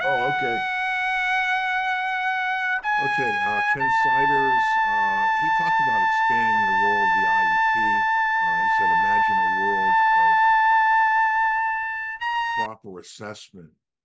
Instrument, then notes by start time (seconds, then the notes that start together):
trumpet
0.00 F#5
2.82 G#5
3.78 A5
12.20 A#5